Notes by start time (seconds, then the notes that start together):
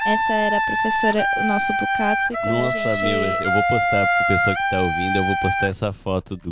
0.00 A5
1.17 G5
2.33 E5
3.44 F5
4.55 G5